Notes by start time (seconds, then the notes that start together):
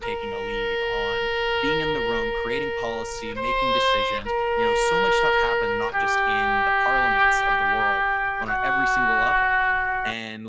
0.01 A#4
3.35 C5
4.25 A#4
5.92 G4
8.47 F#4